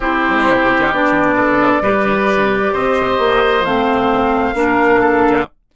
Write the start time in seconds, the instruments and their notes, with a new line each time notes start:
0.00 bassoon C4, clarinet E4, oboe G4, flute C5
0.91 bassoon B3, clarinet D4, flute D5
1.36 oboe A4
1.81 bassoon G3, clarinet G4, oboe B4
2.73 bassoon C4, oboe C5, flute D#5
3.18 bassoon A#3
3.64 bassoon A3, clarinet C4, flute F5
4.54 bassoon A#3, clarinet D4, oboe A#4
5.00 oboe A4